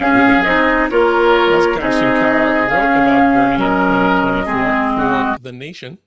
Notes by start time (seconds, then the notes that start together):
0.00 C#4 G#4 F5
0.42 C4 D#4 D#5
0.90 A#3 F4 A#4 C#5
1.78 C4 D#4 G#4 D#5
2.68 C#4 F5
3.57 F#3 A#4 D#5
4.45 G#3 C4 G#4
4.97 F#4